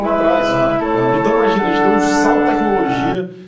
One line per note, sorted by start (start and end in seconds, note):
0.00 0.79 G#3
0.00 1.58 E4
0.00 0.79 B4
0.00 0.82 E5
0.79 1.58 A3
0.79 3.15 A4
0.79 1.57 C#5
1.57 3.15 D3
1.57 2.77 D4
1.57 3.15 F#5
2.77 3.15 C#4